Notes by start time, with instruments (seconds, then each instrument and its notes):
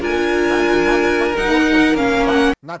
0.00 cello D4, viola F4, violin A#4 G#5
1.36 viola D#4, cello D#4, violin F#5
1.94 cello A#3, viola C#4, violin F5
2.27 violin F#5